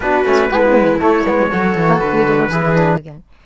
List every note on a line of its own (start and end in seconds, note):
0.00 0.24 B3
0.00 0.25 D4
0.00 0.51 F#4
0.00 1.00 B4
0.24 0.49 A3
0.24 0.50 C#4
0.50 1.01 G#3
0.50 0.98 B3
0.50 1.49 E4
0.98 1.23 A3
0.98 1.26 A3
0.98 1.99 C#5
1.25 1.52 G#3
1.25 1.50 B3
1.49 1.76 F#3
1.49 2.50 F#4
1.49 2.49 A4
1.76 2.01 E3
1.99 2.49 D3
1.99 2.98 B4
2.49 2.98 E3
2.49 2.74 E4
2.49 2.98 G#4
2.74 2.98 D4